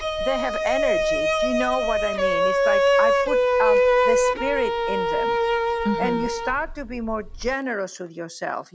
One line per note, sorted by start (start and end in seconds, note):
0.00 2.18 D#5
2.18 3.26 C#5
3.26 4.35 B4
4.36 6.54 A#4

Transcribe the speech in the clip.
They have energy. Do you know what i mean? It's like i put um, the spirit in them. And you start to be more generous with yourself.